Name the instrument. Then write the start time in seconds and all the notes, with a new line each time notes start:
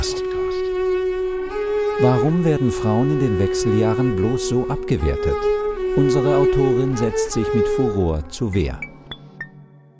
viola
0.00 F#4
1.50 G#4
2.29 F#4
4.99 G#4
5.76 F#4
6.93 G#4
7.10 A4
7.30 G#4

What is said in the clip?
Podcast. Warum werden Frauen in den Wechseljahren bloß so abgewertet? Unsere Autorin setzt sich mit Furor zu Wehr.